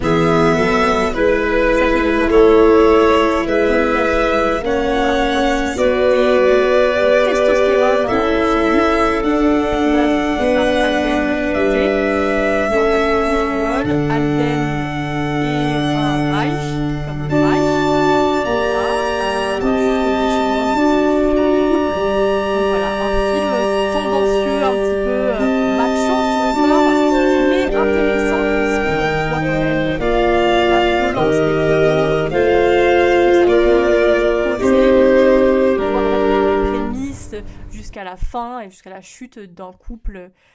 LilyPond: <<
  \new Staff \with { instrumentName = "violin" } { \time 4/4 \tempo 4 = 52 e''4 b'4 cis''4 e''4 | fis''4 d''2 e''4 | fis''2 e''2 | fis''2. a''4 |
ais''4 a''4. ais''4.~ | ais''2 a''2 | g''2 f''4 dis''4 | f''4 d''4 c''4 ais'4 | }
  \new Staff \with { instrumentName = "clarinet" } { \time 4/4 gis'8 a'8 b'4 a'4 b'4 | cis''4 b'2 a'4~ | a'4 b'2 a'4~ | a'2. d''4~ |
d''4 dis''4 d''2~ | d''2 dis''4 d''8 c''8 | ais'4. c''8 d''4 ais'4 | c''4 ais'4 g'2 | }
  \new Staff \with { instrumentName = "viola" } { \time 4/4 b4 e'2. | cis'4 fis'4 g'4 e'4 | d'2. cis'4 | d'2. fis'4 |
g'2 fis'4 g'4~ | g'2. fis'4 | d'4 dis'4 f'4 g'4 | f'2 dis'4 d'4 | }
  \new Staff \with { instrumentName = "tuba" } { \time 4/4 e8 fis8 gis4 a4 gis4 | ais4 b2 cis'4 | d'4 b4 g4 a4 | d2. d'4 |
ais4 c'4 d'4 g4~ | g2 c'4 d'4 | g4 dis4 ais4 dis4 | a4 ais4 c'4 g4 | }
>>